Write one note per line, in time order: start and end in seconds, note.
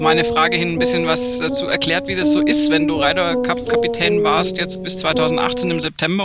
0.00 0.72 A#3
0.76 1.47 B3
1.47 2.19 C#4
2.20 2.92 D4
2.95 3.29 C#4
3.29 3.65 B3
3.66 4.02 A#3
4.02 4.36 G#3
4.36 5.09 F#3
5.12 5.85 B3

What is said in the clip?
meine Frage hin ein bisschen was dazu erklärt, wie das so ist, wenn du Ryder Cup Kapitän warst, jetzt bis 2018 im September